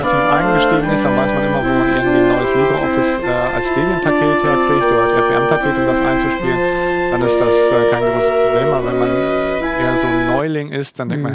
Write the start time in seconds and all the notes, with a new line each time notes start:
0.00 B3 D4 D5 F5
0.39 A3 C5
0.80 G3 B4 G5
1.61 C4 E4 C5
2.01 D4 F4
2.37 E4 G4
2.79 C4 E4
3.20 F4 A5
3.63 E4
4.02 D4 D5
4.42 C4
4.79 A#3 G5
5.59 C4 E4 C5
6.38 F3 F4 A5
7.18 A#3 A#4 D5
8.00 F#4 E5
8.80 C#4 B4 D#5
9.60 E4 G#5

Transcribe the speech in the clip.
man tief eingestiegen ist, dann weiß man immer, wo man irgendwie ein neues LibreOffice äh, als Debian-Paket herkriegt oder als RPM-Paket, um das einzuspielen. Dann ist das äh, kein größeres Problem. Aber wenn man eher so ein Neuling ist, dann denkt mhm.